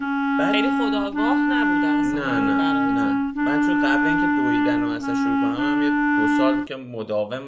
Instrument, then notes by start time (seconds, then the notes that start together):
clarinet
0.00 C#4
1.12 D4
2.22 C#4
3.33 D4
4.99 C#4
5.55 D4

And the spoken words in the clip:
بعد خیلی خودآگاه نبوده اصلا نه برای نه تو. نه. من چون قبل اینکه دویدن رو اصلا شروع کنم هم یه دو سال که مداوم